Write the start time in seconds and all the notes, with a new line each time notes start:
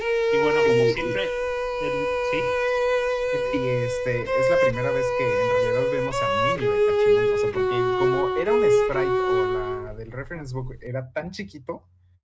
0.00 A#4
0.96 B4
4.25 C5
4.73 B4
6.11 C#5
6.59 G#4
7.54 F#4
8.45 G#4
8.93 F#4